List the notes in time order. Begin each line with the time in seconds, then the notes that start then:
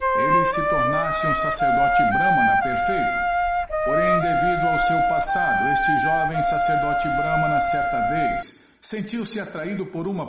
0.00 C5
0.52 D5
1.03 D#5
1.58 F5
2.11 G5
2.61 F5
3.69 D#5
4.20 F5
5.26 G5
6.33 F5